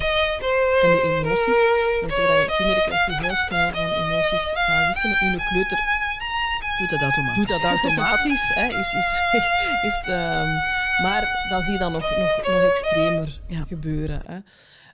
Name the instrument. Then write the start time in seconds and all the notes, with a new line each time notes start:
violin
0.00 D#5
0.41 C5
1.23 A#4
2.09 C#5
2.48 D#5
2.91 F5
3.09 F#5
3.23 G#5
3.29 F#5
3.51 F5
3.74 D#5
4.55 F5
4.95 G5
5.38 G#5
6.20 A#5
6.61 G#5
7.46 A#5
7.87 G#5
7.97 F#5
8.29 G#5
8.71 F5
10.03 F#5
12.00 D#5
12.43 C#5
12.83 D#5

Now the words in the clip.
en de emoties. Dat wil zeggen dat je kinderen krijgt die heel snel van emoties gaan wisselen. Nu, een kleuter Doet dat automatisch. Doet dat automatisch. hè, is, is, heeft, um, maar dan zie je dat nog, nog, nog extremer ja. gebeuren. Hè.